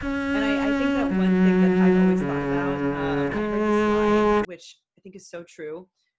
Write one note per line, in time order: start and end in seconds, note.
0.02 1.10 C#4
1.10 2.20 F#3
2.20 3.31 C#3
3.33 4.44 G#3